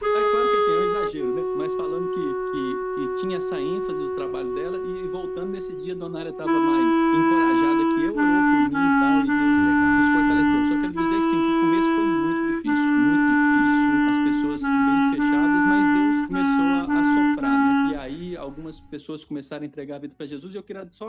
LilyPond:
\new Staff \with { instrumentName = "clarinet" } { \time 4/4 \tempo 4 = 107 gis'2 fis'2~ | fis'1~ | fis'2.~ fis'8 e'8~ | e'2~ e'8 d'4 cis'8~ |
cis'8 d'2. e'8~ | e'2~ e'8 d'4.~ | d'2 cis'4 d'4~ | d'4 cis'4 d'4 cis'4 | }